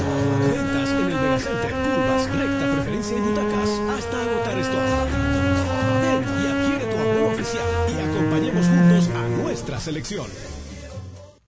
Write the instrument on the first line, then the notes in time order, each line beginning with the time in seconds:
cello
0.00 C#3
0.55 C#4
1.11 C4
1.42 A#3
1.70 C4
2.28 C#4
2.86 G#3
3.98 A#3
4.51 C4
5.10 C#4
5.66 C4
6.23 C#4
6.81 A3
7.40 A#3
7.91 D#3
8.52 F3
9.06 A#2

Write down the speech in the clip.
Ventas en el Megacenter, curvas, recta, preferencia y butacas, hasta agotar stock. Ven y adquiere tu abono oficial y acompañemos juntos a nuestra selección.